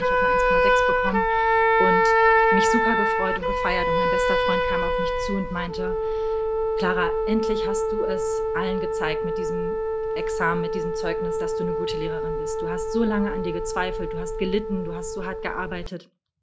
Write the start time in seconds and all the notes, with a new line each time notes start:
0.00 B4
1.12 A4
3.41 B4
5.68 A4